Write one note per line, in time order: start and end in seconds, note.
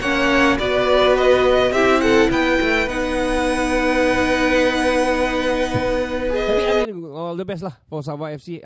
0.00 0.58 A#3
0.00 0.59 C#4
0.00 0.57 C#5
0.00 0.57 F#5
0.58 1.71 B3
0.58 1.73 F#4
0.58 1.72 B4
0.58 1.15 D5
1.17 1.72 D#5
1.71 2.28 C4
1.71 2.88 E4
1.71 2.00 G4
1.71 2.00 E5
2.00 2.30 A4
2.00 2.29 F#5
2.29 2.58 B3
2.29 6.85 B4
2.29 2.88 G5
2.61 2.86 A3
2.86 6.85 B3
2.86 6.29 D#4
2.86 6.31 F#5
6.29 6.85 G#4
6.29 6.85 D#5